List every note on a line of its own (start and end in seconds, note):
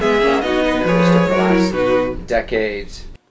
0.00 0.21 G#3
0.00 0.21 B3
0.00 0.43 G#4
0.00 0.40 E5
0.21 0.42 A#3
0.21 0.42 C#4
0.40 0.84 B3
0.40 0.85 D#4
0.40 0.64 F#4
0.40 0.83 D#5
0.64 1.29 B4
0.84 1.27 F3
0.84 1.30 G#4
0.84 1.72 C#5
1.28 1.71 F#3
1.28 1.49 F#4
1.28 1.72 A#4
1.49 1.71 E4
1.71 2.14 B2
1.71 2.16 D#4
1.71 2.15 F#4
1.71 2.15 B4